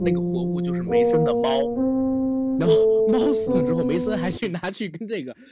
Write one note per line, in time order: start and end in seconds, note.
0.00 0.87 F3
0.89 1.76 A#3
1.76 2.63 C4
2.64 3.46 A3
3.46 4.33 B3